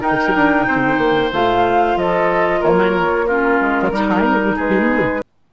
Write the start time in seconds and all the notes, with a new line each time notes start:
0.00 D#4 A#4 G5
0.34 D4
0.67 C4 C5
0.97 A#3
1.31 A3 F4 F5
1.96 F3 A4 D#5
2.60 A#3 A#4 C#5
3.26 C#4 F4 A#4
3.60 G#3
3.91 G3 D#4 A#4
4.55 G#3 G#4 B4